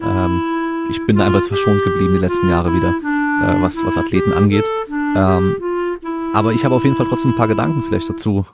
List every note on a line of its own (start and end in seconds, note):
0.00 1.10 E4
1.12 1.49 F4
1.49 2.24 G4
2.25 2.62 F4
2.63 3.00 E4
3.00 3.72 D4
3.72 4.09 E4
4.11 4.48 G4
4.49 4.86 A4
4.87 5.24 D4
5.24 5.59 G4
5.59 5.96 F4
6.02 8.22 E4